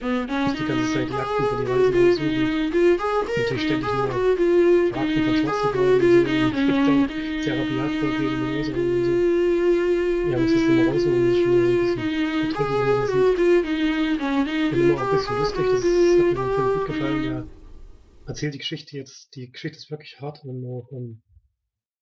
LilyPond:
\new Staff \with { instrumentName = "viola" } { \time 4/4 \tempo 4 = 110 b8 cis'8 dis'4 gis'4 fis'8 f'8 | dis'4 f'8 gis'8 ais'8 dis'8 gis'8 fis'8 | f'4 dis'4 gis'8 fis'8 f'8 dis'8 | cis'4 dis'2. |
f'2. e'4 | f'2 dis'4 gis'4 | fis'8 f'8 dis'4 cis'8 dis'8 f'8 g'8 | gis'8 fis'8 f'4 g'4 dis'4 | }